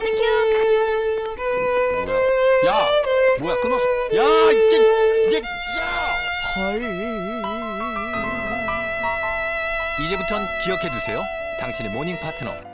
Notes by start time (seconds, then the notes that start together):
0.00 A4
1.37 B4
2.06 C5
2.72 D5
3.04 C5
3.43 B4
4.09 A4
5.42 F5
6.81 E5